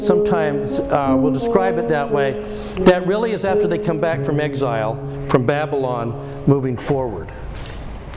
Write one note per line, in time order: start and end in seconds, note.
0.00 0.69 G#3
0.69 1.04 C#4
1.05 1.39 C4
1.39 2.08 A#3
2.08 2.75 G#3
2.75 3.44 F#3
3.47 4.12 G#3
4.12 6.87 C#3